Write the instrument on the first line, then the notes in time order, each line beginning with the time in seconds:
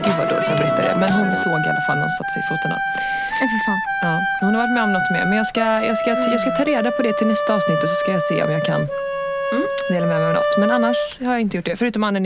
clarinet
0.00 E5
1.08 F#5
2.21 G5
3.29 A5
3.85 G5
4.39 F#5
5.54 E5
6.64 D5
8.87 C#5
9.97 D5